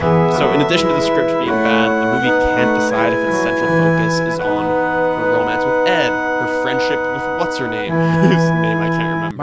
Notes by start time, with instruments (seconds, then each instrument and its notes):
0.00 double bass E3, saxophone B3, horn G#4, clarinet E5
0.37 double bass F#3, horn A4
0.72 double bass G#3, saxophone E4, horn B4
1.47 double bass A3, horn C#5, clarinet F#5
2.21 double bass B3, saxophone D#4, horn B4
2.57 double bass A3
2.90 double bass G#3, saxophone E4, clarinet G#5
3.30 double bass F#3
3.67 double bass E3
4.38 double bass B3, saxophone D#4, clarinet F#5
7.84 double bass E3, saxophone E4, clarinet G#5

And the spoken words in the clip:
so in addition to the script being bad, the movie can't decide if its central focus is on her romance with Ed, her friendship with what's her name, whose name I can't remember.